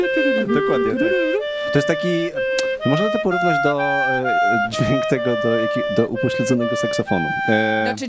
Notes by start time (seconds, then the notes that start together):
0.02 C5
0.46 G4
0.94 C5
1.39 D5
2.33 C5
2.79 D#5
3.29 F5
3.76 G5
4.22 F5
4.71 D#5
5.14 D5
6.13 C5
6.57 D5
7.05 G5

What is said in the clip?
Dokładnie, tak. To jest taki... Można to porównać do e, dźwięk tego, do, jaki, do upośledzonego saksofonu. E, Znaczy